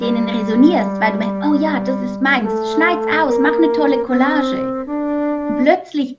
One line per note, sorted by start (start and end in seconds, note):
0.00 2.41 G3
2.43 3.24 A3
3.27 4.05 A#3
4.05 4.85 C4
4.85 5.66 D4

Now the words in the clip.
denen resonierst, weil du merkst, oh ja, das ist meins, schneid's aus, mach eine tolle Collage. Und plötzlich,